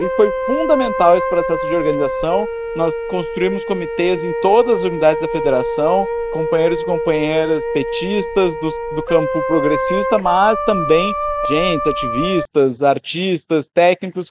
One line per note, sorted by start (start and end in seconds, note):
0.00 2.26 C5
2.28 9.07 A#4
9.07 10.20 C5
10.22 12.45 D5